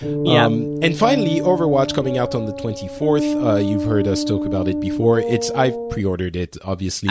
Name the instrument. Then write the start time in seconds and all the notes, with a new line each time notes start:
tuba
0.00 D3
0.98 D4
2.02 C#4
3.00 D4
4.99 A#3